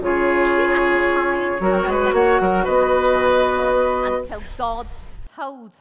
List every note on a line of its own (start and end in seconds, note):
0.00 1.59 C#3
0.00 1.60 F4
0.00 1.62 G#4
0.00 2.13 C#5
1.60 1.86 F#3
1.60 4.26 F#4
1.60 1.88 A#4
1.86 2.12 G#3
1.86 2.14 B4
2.12 2.38 A#3
2.12 2.41 C#5
2.12 2.65 F#5
2.40 2.66 F#3
2.40 2.64 A#4
2.64 4.27 B3
2.64 4.23 B4
2.64 4.25 D#5